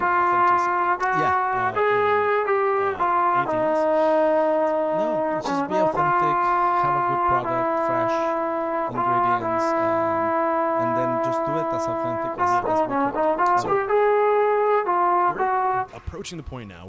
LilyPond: \new Staff \with { instrumentName = "trombone" } { \time 4/4 \tempo 4 = 121 f'2 fis'4. gis'8~ | gis'4 g'4 f'4 dis'4~ | dis'2. cis'8 dis'8 | f'2. e'4~ |
e'2 f'4 e'4~ | e'1~ | e'4 f'8 dis'8 cis'8 dis'8 f'8 g'8 | gis'2 f'4 fis'4 | }